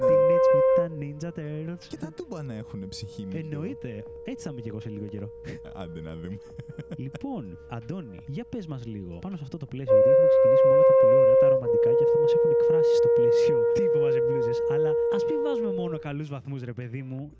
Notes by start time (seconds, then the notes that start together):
0.00 C5
0.88 A#4
9.87 C5
11.64 A#4